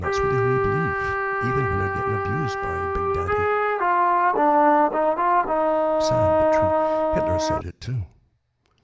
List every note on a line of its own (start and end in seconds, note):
0.03 3.27 G4
3.27 3.79 G#4
3.79 4.34 F4
4.36 4.91 D4
4.92 5.17 D#4
5.17 5.44 F4
5.47 7.61 D#4